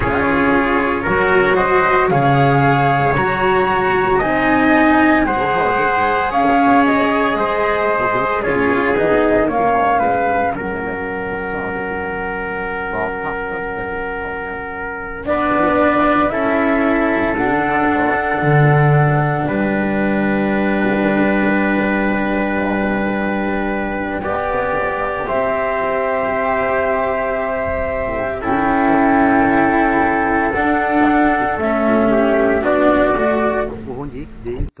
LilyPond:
<<
  \new Staff \with { instrumentName = "flute" } { \time 4/4 \tempo 4 = 57 cis''4. dis''8 f''4 ais''4 | gis''4 fis''4 f''8 dis''4. | cis''8 dis''8 f''4 fis''2~ | fis''2~ fis''8 d''4 e''8~ |
e''8 fis''2 g''4.~ | g''1 | e''2. g''4~ | g''4 fis''4 e''4 d''4 | }
  \new Staff \with { instrumentName = "trumpet" } { \time 4/4 gis'4 ais'8 c''8 cis''2 | dis''4 c''4 cis''4 c''4 | gis'4 cis''8 b'8 ais'2~ | ais'2~ ais'8 b'4 a'8~ |
a'2~ a'8 b'4.~ | b'2. d''4 | c''2. a'4~ | a'2~ a'8 g'8 fis'4 | }
  \new Staff \with { instrumentName = "cello" } { \time 4/4 f'4 fis'4 gis'4 fis'4 | dis'4 gis'2. | f'8 dis'8 cis'2.~ | cis'2~ cis'8 d'4 e'8~ |
e'8 d'2.~ d'8~ | d'2. g'4~ | g'2. e'4~ | e'4 d'4 cis'4 d'8 fis'8 | }
  \new Staff \with { instrumentName = "double bass" } { \time 4/4 cis'4 fis4 cis4 fis4 | c'4 gis4 cis'4 gis4 | cis'8 b8 ais8 gis8 fis2~ | fis2~ fis8 b4 cis'8~ |
cis'8 d'4 d4 g4.~ | g2. b4 | c'2. cis'4~ | cis'4 d'4 a4 b8 a8 | }
>>